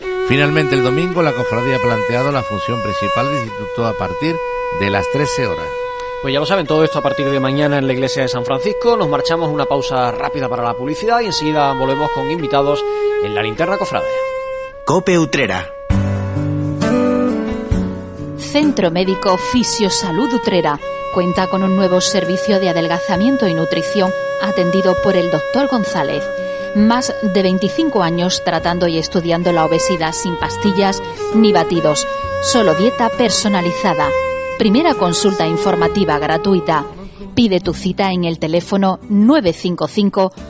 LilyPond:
\new Staff \with { instrumentName = "violin" } { \time 4/4 \tempo 4 = 52 fis'4 b'4 cis''4 b'4~ | b'4.~ b'16 cis''4 b'4~ b'16~ | b'4.~ b'16 ais'4 gis'4 c''16~ | c''8. cis''2.~ cis''16~ |
cis''8 b'8 ais'4 cis''2~ | cis''1~ | cis''4. c''8 ais'4 gis'8 cis''8~ | cis''4 c''4 gis'2 | }